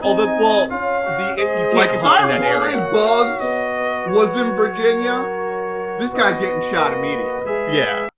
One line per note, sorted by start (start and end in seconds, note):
0.00 0.70 C4
0.00 0.67 D#4
0.00 0.68 D#5
0.00 0.69 G#5
0.68 1.37 C#4
0.68 1.02 F4
0.68 1.37 C#5
0.68 1.36 F5
1.05 1.38 F#4
1.36 2.04 G#3
1.36 2.72 G#4
1.36 2.02 C5
1.36 2.03 D#5
2.02 2.37 C#4
2.02 3.71 C#5
2.02 2.70 F5
2.37 2.71 B3
2.71 3.38 A#3
2.71 7.44 F#4
2.71 3.06 F#5
3.06 3.40 F5
3.40 4.05 B3
3.40 4.07 D#5
3.77 4.75 B4
4.05 6.07 F#3
4.05 6.09 C#5
4.75 6.09 A#4
6.09 6.75 B3
6.09 8.09 B4
6.09 7.46 D#5
6.75 7.43 A#3
7.45 8.09 G#3
7.45 8.09 G#4
7.45 8.09 E5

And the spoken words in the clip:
Although, well, the it, you can't Like if in that area. Bugs was in Virginia, this guy's getting shot immediately. Yeah.